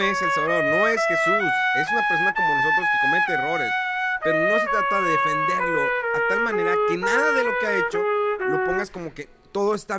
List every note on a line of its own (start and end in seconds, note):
0.00 0.47 C#5
0.47 0.93 D#5
0.95 1.39 E5
1.39 1.86 F#5
1.86 2.33 G#5
2.35 2.81 A5
2.81 3.27 G#5
3.27 4.20 F#5
4.21 4.66 D#5
4.66 5.59 C#5
5.59 6.02 B4
6.02 6.49 A#4
6.51 6.97 G#4
7.01 7.43 A#4
7.43 7.66 B4
7.66 7.89 A#4
7.93 8.39 G#4
8.39 8.86 F#4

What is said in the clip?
es el Salvador, no es Jesús, es una persona como nosotros que comete errores, pero no se trata de defenderlo a tal manera que nada de lo que ha hecho lo pongas como que todo está